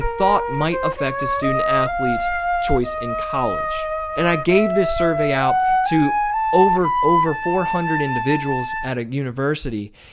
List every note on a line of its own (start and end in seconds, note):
0.00 0.69 A#4
0.71 0.94 C5
0.96 1.41 C#5
1.41 1.86 D#5
1.86 2.80 F5
2.82 4.46 D#5
4.48 5.39 E5
5.39 5.85 F#5
5.85 6.32 G#5
6.32 6.78 A5
6.82 7.25 B5
7.25 8.89 A5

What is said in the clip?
thought might affect a student athlete's choice in college. And I gave this survey out to over over 400 individuals at a university